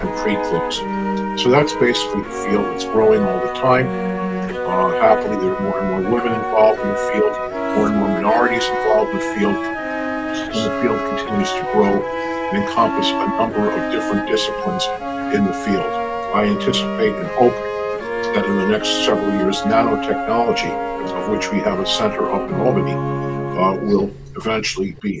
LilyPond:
<<
  \new Staff \with { instrumentName = "flute" } { \time 4/4 \tempo 4 = 80 gis'4 ais'4 b'4 cis''4 | dis''4 cis''4 dis''4. e''8 | fis''4 dis''4 e''4 fis''4 | gis''2 e''4 fis''4 |
gis''4 a''4 gis''4. fis''8 | f''2 dis''2 | cis''4 dis''4 f''2 | dis''2 cis''2 | }
  \new Staff \with { instrumentName = "saxophone" } { \time 4/4 dis'4 ais'4. gis'8 fis'4~ | fis'2. b'4 | cis''4 b'4 ais'8 gis'8 b'4~ | b'8 cis''8 dis''4 cis''4. b'8~ |
b'4 cis''4 dis''4 c''4 | cis''2. c''4 | ais'4 gis'2 ais'4~ | ais'4 gis'8 fis'8 f'2 | }
  \new Staff \with { instrumentName = "cello" } { \time 4/4 b4 dis'2 cis'4 | b4 fis4 b4 fis'4~ | fis'2 e'4 dis'16 fis'8. | e'4 dis'4 gis'4 fis'4 |
e'2 dis'4 gis'4~ | gis'4 ais'2 gis'4 | f'4 dis'4 cis'2~ | cis'4 c'4 gis2 | }
  \new Staff \with { instrumentName = "double bass" } { \time 4/4 gis4 g4 gis4 ais4 | b4 ais4 b2 | ais4 b4 cis'4 dis'4 | e'4 c'4 cis'4 dis'4 |
e'4 cis'4 c'4 gis4 | cis'4 ais4 g4 gis4 | ais4 c'4 cis'4 ais8 gis8 | fis4 gis4 cis2 | }
>>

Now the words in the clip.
and treat things. So that's basically a field that's growing all the time. Uh, happily, there are more and more women involved in the field, more and more minorities involved in the field, and the field continues to grow and encompass a number of different disciplines in the field. I anticipate and hope that in the next several years, nanotechnology, of which we have a center up in Albany, uh, will eventually be